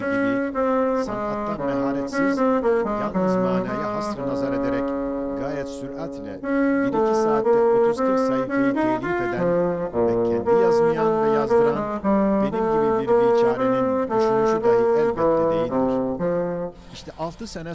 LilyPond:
\new Staff \with { instrumentName = "bassoon" } { \time 4/4 \tempo 4 = 115 cis'4 c'4 gis4 cis4 | cis'8 c'8 ais8 gis8 fis4 gis4 | cis1~ | cis16 cis'4 a4 ais4 c'8.~ |
c'16 cis'8 dis'8 f'8. f4 ais,4 | ais4 a4 ais8 gis8 g4 | a4 ais4 c'4 a4 | ais4 e4 c4 f4 | }